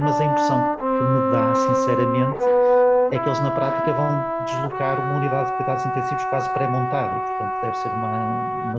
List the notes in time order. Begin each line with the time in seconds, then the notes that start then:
0.00 D4
0.79 C4
2.38 B3
3.13 E4
4.70 F#4